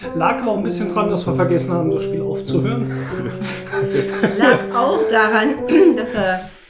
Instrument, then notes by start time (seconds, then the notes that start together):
tuba
0.03 C4
0.62 F3
1.25 C3
1.84 G3
2.47 C3
3.10 F#3
3.70 G3
4.92 A3
5.57 B3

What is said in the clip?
Lag aber auch ein bisschen dran, dass wir vergessen haben, das Spiel aufzuhören. Lag auch daran, dass wir